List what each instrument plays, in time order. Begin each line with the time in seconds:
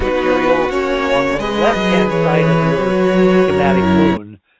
0.00 cello B3, viola D#4, violin F#4 B4
0.69 cello A#3, viola C#4, violin C#5
1.38 cello G#3, viola G#4, violin B4 D#5
1.75 cello F#3
2.09 cello E3, violin C#5
2.78 cello F#3, viola F#4
3.47 cello F#2, violin A#4
3.82 viola E4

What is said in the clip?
material on the left-hand side of your schematic moon,